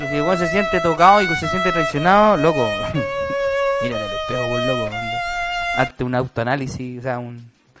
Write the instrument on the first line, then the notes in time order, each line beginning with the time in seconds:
violin
0.00 E5
0.97 F#5
1.42 E5
1.95 D#5
2.94 C#5
3.91 D#5
4.91 F5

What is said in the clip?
Y si el weón se siente tocado y se siente traicionado, loco. Mírate al espejo, por loco. anda. Hazte un autoanálisis, o sea, un,